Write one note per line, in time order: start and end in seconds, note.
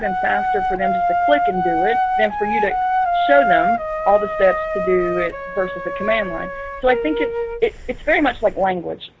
0.00 0.76 F#5
0.77 1.51 F5
1.51 2.27 F#5
2.29 2.67 G#5
2.68 3.05 F#5
3.05 3.77 F5
3.77 5.29 D#5
5.31 6.83 C#5
6.86 7.62 A#4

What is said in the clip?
been faster for them just to click and do it than for you to show them all the steps to do it versus a command line. So I think it's it, it's very much like language.